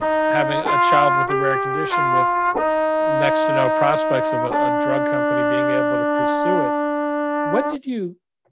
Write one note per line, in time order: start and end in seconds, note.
0.01 0.65 D#4
0.67 1.28 F4
1.28 1.91 G4
1.91 2.55 F4
2.57 4.50 D#4
4.52 7.75 D4